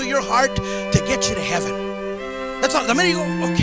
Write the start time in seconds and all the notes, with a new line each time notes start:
0.00 G3 G4 B4 D5
2.15 C4 C5 E5
2.89 F3 F4 A5
3.24 E4